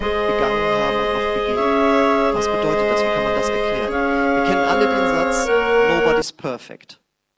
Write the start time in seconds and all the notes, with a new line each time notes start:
0.00 G#3 G#4 C5 D#5
1.55 C#4 C#5 E5
2.33 G#3 C5 D#5
3.87 C#4 C#5 F5
4.69 C4
5.44 A#3 A#4 F#5